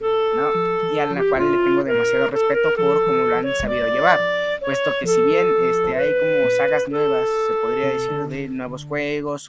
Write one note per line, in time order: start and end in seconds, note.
0.00 1.15 A4
1.16 1.36 G4
1.36 1.83 F4
1.85 2.31 A#4
2.32 2.53 A4
2.53 2.76 A#4
2.76 3.43 A4
3.43 3.66 C#5
3.67 4.59 D5
4.60 5.05 C#5
5.05 5.95 A4
5.95 6.87 B4
6.91 8.29 A4